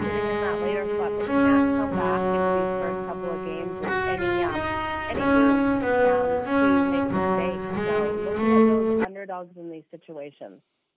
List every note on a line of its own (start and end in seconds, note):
0.00 1.27 G#3
1.27 1.91 C#4
1.91 3.85 F#3
3.88 4.17 F#4
4.17 4.49 F4
4.50 5.15 D#4
5.18 5.81 C#4
5.81 6.45 B3
6.45 7.10 C#4
7.11 7.75 F#3
7.75 8.38 G#3
8.38 9.02 A3